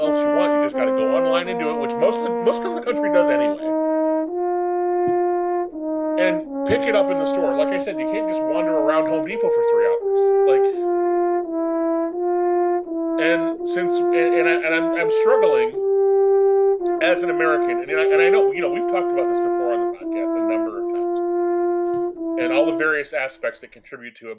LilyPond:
\new Staff \with { instrumentName = "horn" } { \time 4/4 \tempo 4 = 84 d'4 c'4 ais2 | d'4 dis'4 f'2 | dis'4 cis'2 dis'4~ | dis'4 ais'4 g'4 f'4 |
e'4 f'4 e'4 f'4~ | f'8 e'8 a'4 g'4. f'16 e'16 | f'4 g'4 f'2 | e'4 f'2 e'4 | }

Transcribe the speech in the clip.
else you want. You just got to go online and do it, which most of the most of the country does anyway. And pick it up in the store. Like I said, you can't just wander around Home Depot for three hours. Like, and since and, and, I, and I'm I'm struggling as an American, and I, and I know you know we've talked about this before on the podcast a number of times, and all the various aspects that contribute to it.